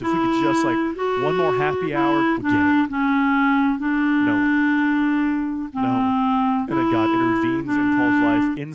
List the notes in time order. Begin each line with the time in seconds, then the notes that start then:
0.01 E4
0.95 F#4
1.92 E4
2.40 D4
2.88 C#4
3.78 D4
5.72 C4
6.68 E4
7.64 D4